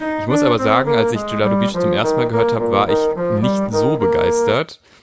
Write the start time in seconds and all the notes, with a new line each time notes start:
0.00 D#4
0.28 D4
0.57 C4
0.85 A#3
1.13 G#3
1.43 G3
1.73 F3
2.01 D#3
2.32 A#3
2.57 A#2
2.86 D#3
3.15 F3
3.40 G3
3.71 D#3
3.98 A#3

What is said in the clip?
Ich muss aber sagen, als ich Gelato Beach zum ersten Mal gehört habe, war ich nicht so begeistert,